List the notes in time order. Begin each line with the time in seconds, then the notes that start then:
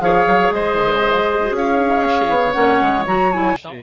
0.00 F3 G#4 C#5 F5
0.27 F#3
0.50 G#3 C5 D#5
1.51 C#4 F5
1.57 C#5
2.29 B3
2.52 A#3 C#4 F#5
2.81 G#3
3.06 F#3 F#4 A#5
3.32 E4 G#5